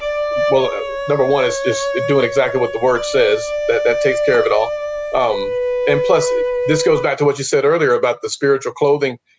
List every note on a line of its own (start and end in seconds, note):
0.00 0.58 D5
0.58 2.94 C#5
2.96 5.29 D5
5.29 7.05 B4